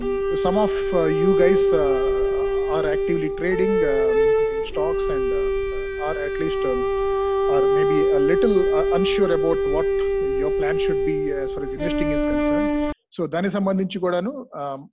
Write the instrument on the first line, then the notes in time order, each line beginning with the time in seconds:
viola
0.00 G4
3.51 A4
4.72 G4
11.78 D4